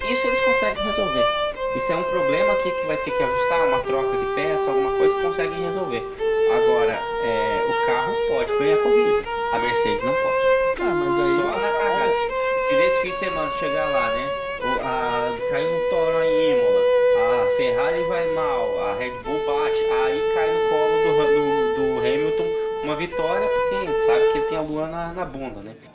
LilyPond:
\new Staff \with { instrumentName = "violin" } { \time 4/4 \tempo 4 = 78 c''4 d''4 c''2 | b'4 g'2. | a'4 ais'2 gis'4 | ais'4 c''4 f'4 ais'4 |
c''4 cis''2 b'16 ais'8. | b'1~ | b'4 a'2.~ | a'2 b'4 a'4 | }